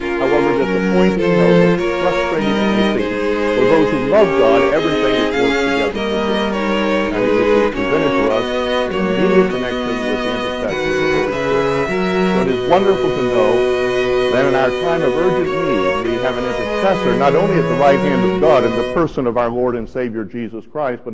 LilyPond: <<
  \new Staff \with { instrumentName = "violin" } { \time 4/4 \tempo 4 = 101 ais'2 c''4 cis''4 | dis''4 c''2 cis''4 | dis''4 f''4 dis''4 cis''4 | b'4 cis''4 dis''4 cis''4 |
dis''2 fis''4 e''4~ | e''4 dis''2.~ | dis''2 cis''4 dis''4~ | dis''4 cis''2 dis''4 | }
  \new Staff \with { instrumentName = "violin" } { \time 4/4 f'4 ais'4 a'4 ais'4~ | ais'4 gis'2 g'4 | gis'2 ais'2 | gis'4 fis'2.~ |
fis'2 b'2 | ais'4 b'2.~ | b'2 cis''4 b'4~ | b'2 ais'4 b'4 | }
  \new Staff \with { instrumentName = "viola" } { \time 4/4 cis'2 f'2 | dis'2. cis'4 | dis'4 cis'4 ais4 dis'4~ | dis'4 cis'4 b4 ais4 |
b2 fis'4 gis'4 | fis'1~ | fis'1 | gis'2 fis'2 | }
  \new Staff \with { instrumentName = "cello" } { \time 4/4 ais4 fis4 f4 ais4 | g4 gis2 ais4 | c'4 cis'4 g2 | gis4 ais4 b4 fis4 |
b2 dis4 cis4 | fis4 b,2.~ | b,4 b4 ais4 b8 ais8 | gis8 fis8 e4 fis4 b,4 | }
>>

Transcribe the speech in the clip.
however disappointing, however frustrating it may seem, for those who love God, everything is worked together for good. And I think this is presented to us in immediate connection with the intercession of the Holy Spirit. So it is wonderful to know that in our time of urgent need, we have an intercessor, not only at the right hand of God in the person of our Lord and Savior Jesus Christ, but